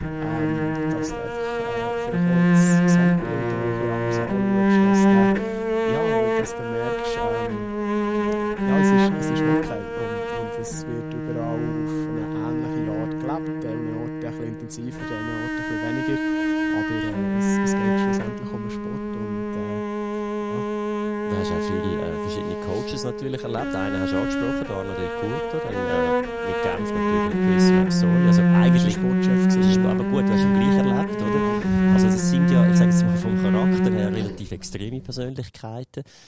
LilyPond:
\new Staff \with { instrumentName = "cello" } { \time 4/4 \tempo 4 = 56 dis4 ais4 f4 ais,4 | g4 a4 ais4 gis4 | g8 dis8 ais4 dis2~ | dis2 dis'2 |
g4 gis2.~ | gis2 cis'4 ais4 | b8 ais8 gis8 fis8 f4 fis4 | g4 gis8 fis8 f4 fis4 | }